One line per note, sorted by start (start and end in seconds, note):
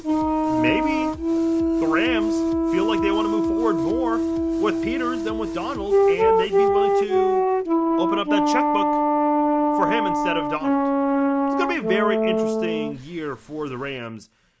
0.00 1.15 D#4
1.15 5.86 E4
5.86 6.15 G4
6.15 6.44 A4
6.47 7.05 G4
7.05 7.62 F#4
7.62 8.21 E4
8.22 10.57 D4
10.57 11.75 C#4
11.76 12.94 A3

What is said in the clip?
maybe the Rams feel like they want to move forward more with Peters than with Donald, and they'd be willing to open up that checkbook for him instead of Donald. It's going to be a very interesting year for the Rams.